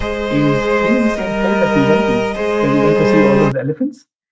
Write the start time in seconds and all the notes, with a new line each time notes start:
0.00 G#3 G#4 C5 D#5
1.16 G3 A#4
2.34 G#3 G#4 C5
2.95 G3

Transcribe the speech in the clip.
is in the same place that we went to, where we went to see all those elephants.